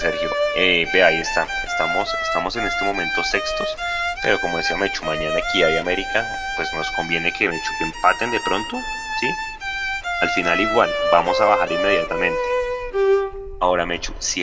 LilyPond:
\new Staff \with { instrumentName = "violin" } { \time 4/4 \tempo 4 = 144 d''2 g''4 a''8 g''8 | f''4 e''4 f''4 g''4 | dis''4 f''4 g''2 | dis''4 f''4 g''2~ |
g''2 a''4 ais''4~ | ais''4 a''2 g''4 | f''4 e''4 d''4 c''4 | d''4 b'2 g'4 | }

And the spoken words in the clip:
Sergio. Eh, ve, ahí está. Estamos, estamos en este momento sextos pero como decía Mechu, mañana Equidad y América, pues nos conviene que Mechu que empaten de pronto, ¿sí? Al final igual, vamos a bajar inmediatamente. Ahora Mechu, si